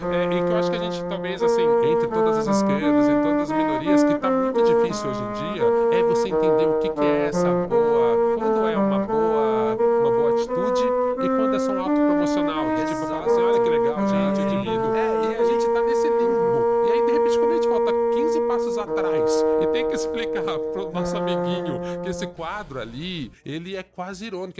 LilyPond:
\new Staff \with { instrumentName = "bassoon" } { \time 4/4 \tempo 4 = 86 f2 ais4 a8 g8 | d'4 dis'8 d'8 c'8 ais8 gis4 | ais4 dis4 d8 f8 ais4 | a8 g8 a4 ais4 b4 |
c'4 d'4 dis'4 ais4 | g4 a4 ais2~ | ais2. dis4~ | dis2 f2 | }